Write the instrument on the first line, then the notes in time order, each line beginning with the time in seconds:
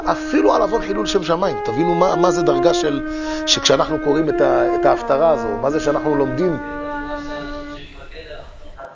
flute
0.00 D#4
1.40 G#4
2.11 F4
2.82 D#4
3.54 C#4
3.89 D#4
4.27 F4
4.97 A#3
5.69 D#4
6.40 D4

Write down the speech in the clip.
אפילו על עוון חילול שם שמיים. תבינו מה, מה זה דרגה של, שכשאנחנו קוראים את, ה, את ההפטרה הזו, מה זה שאנחנו לומדים.